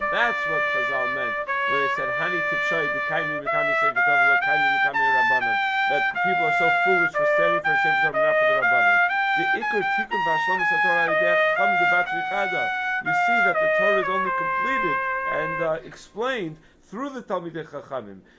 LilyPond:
\new Staff \with { instrumentName = "trumpet" } { \time 4/4 \tempo 4 = 122 d''2. cis''4 | d''2. e''4 | f''4 g''4 a''4 g''4~ | g''8 f''2 d''4 g''8~ |
g''8 dis''4 f''4 g''4 gis''8 | g''8 ais''4 gis''4 dis''4 f''8~ | f''8 fis''2 f''4 dis''8~ | dis''8 cis''8 c''2. | }